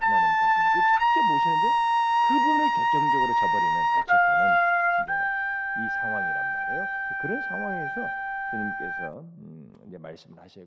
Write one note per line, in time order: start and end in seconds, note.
0.00 0.99 A5
0.99 4.04 A#5
4.08 5.07 F5
5.07 9.13 G5